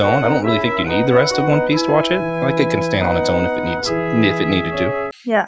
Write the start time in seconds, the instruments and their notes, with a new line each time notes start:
0.00 tuba A#3, trombone F#4, horn C#5, trumpet F#5
0.22 tuba C4, trombone D#4, horn A#4
0.43 tuba C#4, trombone E4, horn G#4, trumpet E5
0.64 horn A#4
0.85 tuba B3, trombone D#4, horn B4, trumpet F#5
1.09 tuba C#4, trombone E4
1.30 tuba D#4, trombone F#4
1.49 tuba B3, trombone D#4
1.71 trombone E4, tuba E4, trumpet G#5
2.16 tuba E3
2.98 tuba B3, trombone D#4, trumpet F#5
3.85 tuba E3, trombone G#4, trumpet E5
4.69 tuba C#4, horn C#5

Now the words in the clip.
own. I don't really think you need the rest of One Piece to watch it. I think it can stand on its own if it needs if it needed to. Yeah,